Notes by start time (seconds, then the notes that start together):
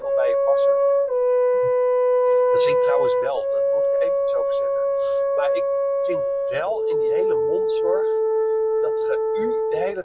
0.00 C#5
1.08 B4
3.33 C#5
6.67 A4